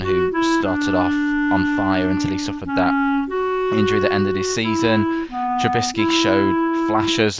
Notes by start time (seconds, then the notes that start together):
0.02 F#4
0.31 E4
0.63 D4
2.65 C#4
3.27 F#4
4.60 E4
5.28 B3
5.93 E4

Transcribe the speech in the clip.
who started off on fire until he suffered that injury that ended his season. Trubisky showed flashes,